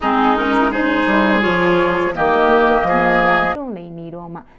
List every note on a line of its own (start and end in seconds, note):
0.00 1.06 G#3
0.00 0.36 C4
0.00 0.71 D#4
0.00 0.36 G#4
0.36 0.71 C#4
0.36 0.72 A#4
0.71 1.40 D#4
0.71 2.14 G#4
0.71 1.41 C5
1.06 1.42 G3
1.40 2.15 F3
1.40 2.12 F4
1.40 2.12 C#5
2.14 2.83 D#3
2.14 3.55 A#3
2.14 2.87 G4
2.14 3.55 D#5
2.83 3.54 F3
2.83 3.55 G#4